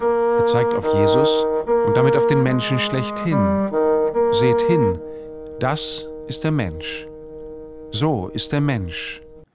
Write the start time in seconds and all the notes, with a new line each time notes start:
0.00 A#3
0.81 D#3
1.66 A#3
2.45 G#3
3.30 G3
3.70 D#3
4.12 A#3
4.93 D#3